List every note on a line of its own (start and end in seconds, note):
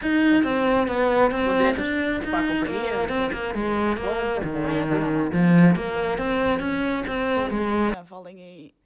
0.02 0.43 D#4
0.43 0.87 C4
0.87 1.31 B3
1.31 1.75 C4
1.76 2.20 D4
2.24 2.66 D#4
2.66 3.08 A#3
3.08 3.30 C4
3.32 3.54 A#3
3.54 3.96 G#3
3.96 4.41 A#3
4.43 5.31 D#3
5.32 5.75 F3
5.75 6.18 A#3
6.18 6.59 C4
6.59 7.03 C#4
7.07 7.50 C4
7.50 7.94 G#3